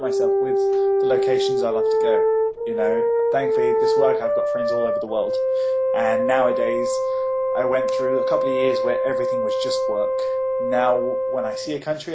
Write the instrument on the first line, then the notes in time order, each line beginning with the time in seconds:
horn
0.00 G4
1.68 A4
2.56 A#4
3.38 A4
4.21 D5
5.07 C5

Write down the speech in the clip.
myself with the locations I love to go. You know, thankfully this work I've got friends all over the world, and nowadays I went through a couple of years where everything was just work. Now, when I see a country,